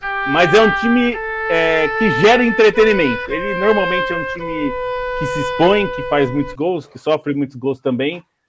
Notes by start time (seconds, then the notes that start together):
0.01 G4
1.13 A4
2.74 B4
3.29 C5
4.38 B4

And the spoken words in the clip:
mas é um time é, que gera entretenimento. Ele normalmente é um time que se expõe, que faz muitos gols, que sofre muitos gols também.